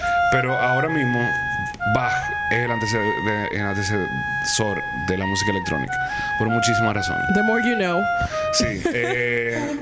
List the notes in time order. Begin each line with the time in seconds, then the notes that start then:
0.00 F5
0.45 F#5
0.86 G#5
1.79 F5
2.00 F#5
2.21 G#5
2.65 A#5
3.57 G#5
5.20 A#5
5.63 G#5
5.87 F#5
6.08 G#5
6.48 F5
6.94 F#5
7.84 F5
8.29 D#5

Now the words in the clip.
pero ahora mismo Bach es el, antecesor de la música electrónica, por muchísimas razones. The more you know. Sí. eh,